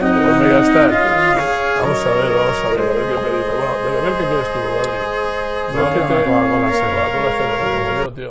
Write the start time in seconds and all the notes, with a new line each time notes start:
0.00 C4 D#4 D#5 F#5
0.89 C#4 F4 F5
1.36 G#4 C#5
1.83 F#3 A#4 D#5
2.75 G#3 G#4 C5
5.74 C#4 C#5 F5
6.23 C4
6.67 A#3 A#4
7.14 G#3
7.61 F#3